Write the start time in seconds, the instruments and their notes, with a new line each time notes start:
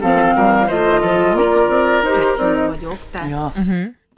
0.00 bassoon F3, clarinet C4, oboe A4, flute F5
0.35 bassoon G3, oboe A#4
0.67 bassoon A3, clarinet F4, oboe C5, flute D#5
1.01 bassoon F3, oboe A4
1.34 bassoon A#3, oboe A#4, flute D5
1.68 bassoon C4
2.02 bassoon D#4, clarinet G4, flute C5
2.37 bassoon C4, clarinet D#4, flute D5
2.55 flute D#5